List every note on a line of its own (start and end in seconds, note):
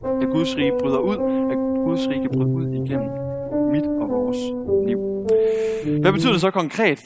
0.03 0.59 C4
0.59 1.17 B3
1.17 2.30 C4
2.30 2.88 C3
2.92 3.50 C#4
3.51 4.08 D4
4.08 4.66 B3
4.66 5.25 G3
5.25 5.83 A3
5.83 6.12 D3
6.12 6.41 E3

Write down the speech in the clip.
At Guds rige bryder ud. At Guds rige kan bryde ud igennem mit og vores liv. Hvad betyder det så konkret?